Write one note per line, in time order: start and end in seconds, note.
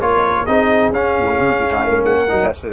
0.00 0.46 A#3
0.00 0.46 F4
0.00 0.42 A#4
0.00 0.45 C#5
0.42 0.92 C4
0.42 0.93 D#4
0.42 1.79 G#4
0.42 0.91 D#5
0.92 1.83 C#4
0.92 2.28 C#4
0.92 2.04 F5
1.83 2.31 A#3
1.83 2.51 A#4
2.04 2.50 F#5
2.28 2.51 F#3
2.28 2.51 D#4